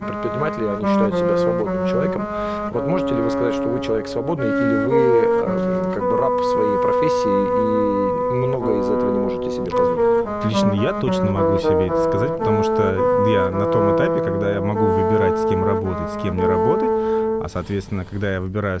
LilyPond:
\new Staff \with { instrumentName = "bassoon" } { \time 4/4 \tempo 4 = 110 gis4. g8 f4 fis4 | gis4 cis2. | cis'4 ais4 fis4 b4~ | b2.~ b8. b,16~ |
b,4.~ b,16 b8 ais8 gis8 g8 gis16~ | gis16 fis8 e8 dis8 e4 a4 b16~ | b8. e2~ e16 a4~ | a4 gis4 a2 | }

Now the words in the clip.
предприниматели, они считают себя свободным человеком. Вот можете ли вы сказать, что вы человек свободный, или вы э, как бы раб своей профессии и много из этого не можете себе позволить? Лично я точно могу себе это сказать, потому что я на том этапе, когда я могу выбирать, с кем работать, с кем не работать, а, соответственно, когда я выбираю,